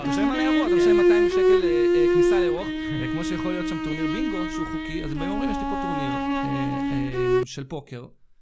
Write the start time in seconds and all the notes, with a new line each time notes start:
0.03 C#4
0.33 D#4
0.65 F4
1.30 F#4
1.60 F4
2.59 D#4
5.16 C#4
7.13 F#4